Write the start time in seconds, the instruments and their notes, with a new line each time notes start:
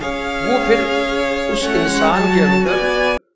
0.00 cello C#4, viola G#4, violin C#5 F5
1.59 cello A3, viola C#4, violin F#5
1.86 cello G#3
2.12 cello F#3, viola F#4, violin A5
2.65 cello B3, violin D5 G#5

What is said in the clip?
وہ پھر اس انسان کے اندر